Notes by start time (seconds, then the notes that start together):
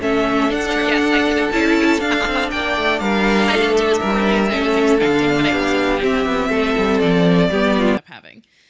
0.00 A3 C#4 A4 E5
0.48 D4 F#5
1.52 C#4 E4 A5
1.99 D4 F5
2.26 C4
2.51 A#3 D5 G5
2.77 A3
2.99 G3 A#4 F5
3.50 A3 A4
3.74 E5
4.00 G3 A#4
4.50 A3 C#4 A4
4.99 D3 D4 F5
5.51 B3 G4
6.01 C4 E5
6.25 B3
6.49 A3 A4
6.77 G3
6.99 F3 D5
7.49 G3 B3 G4
7.78 F4